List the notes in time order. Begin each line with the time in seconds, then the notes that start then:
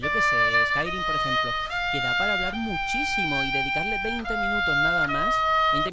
0.02 D5
0.85 D#5
1.69 F5
2.52 G5
4.24 F5
5.07 D#5